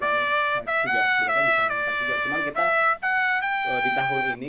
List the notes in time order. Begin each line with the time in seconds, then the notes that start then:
0.01 D5
0.66 E5
0.86 F#5
1.28 E5
1.69 D5
2.55 E5
3.02 F#5
3.41 G5